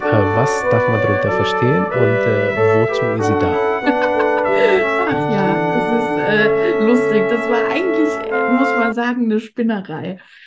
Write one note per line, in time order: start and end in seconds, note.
0.00 0.32 D4
0.00 1.27 F#4
0.00 0.63 A4
0.00 1.90 D5
0.32 0.62 C#4
0.62 1.26 B3
0.62 0.94 B4
0.94 1.26 C#5
1.26 1.93 F#3
1.26 1.90 A4
1.26 2.53 D5
1.90 2.56 G3
1.90 2.54 B4
1.90 3.18 E5
2.54 3.20 A3
2.54 2.87 A4
2.54 2.86 C#5
2.88 3.18 G4
2.88 3.17 B4
3.17 3.52 D4
3.17 3.50 F#4
3.17 3.81 A4
3.17 4.44 F#5
3.51 3.81 C#4
3.51 3.83 E4
3.81 4.13 B3
3.81 4.80 D4
3.81 4.79 B4
4.13 4.45 A3
4.44 4.75 G3
4.44 5.07 E5
4.75 5.07 A3
4.75 5.10 C#4
4.75 8.92 A4
5.07 5.42 D3
5.07 6.37 D4
5.07 6.35 F#5
5.42 5.74 E3
5.74 6.06 F#3
6.06 6.38 D3
6.36 8.92 A3
6.36 8.28 C#4
6.36 8.28 E5
8.29 8.92 C4
8.29 8.92 F5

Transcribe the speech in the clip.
Äh, was darf man darunter verstehen und äh, wozu ist sie da? Ach ja, das ist äh, lustig. Das war eigentlich, äh, muss man sagen, eine Spinnerei.